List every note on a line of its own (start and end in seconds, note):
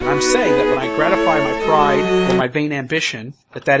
0.00 0.81 B3
0.00 0.80 D#4
0.00 0.40 F#4
0.00 0.80 B4
0.41 0.79 G#4
0.79 1.62 A3
0.79 1.61 E4
0.79 2.41 A4
0.79 1.60 C#5
1.60 2.02 G#3
1.60 2.41 F#4
1.60 2.41 D#5
2.02 2.41 F#3